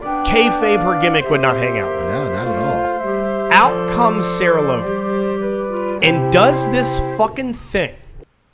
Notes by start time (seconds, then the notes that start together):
0.00 B3 D4 D5 G5
0.60 F5
1.19 C4 G4 C5 E5
1.82 A#3
2.39 A3 F4 F5
2.98 G3 G4 E5
3.61 F3 A4 D5
4.82 G3 G4
5.40 B4
5.69 F4
6.01 C3 E4 G4 C5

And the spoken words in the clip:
kayfabe her gimmick would not hang out with. No, not at all. out comes Sarah Logan. And does this fucking thing